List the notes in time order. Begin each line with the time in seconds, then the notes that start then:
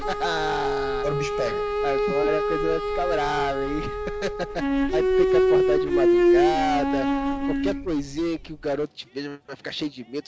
0.00 G#4
4.59 C#4
4.89 F#4
5.88 F4
6.53 C#4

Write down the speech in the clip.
Agora o bicho pega. Agora a coisa vai ficar brava, hein? Vai ter que acordar de madrugada. Qualquer coisinha que o garoto te veja vai ficar cheio de medo.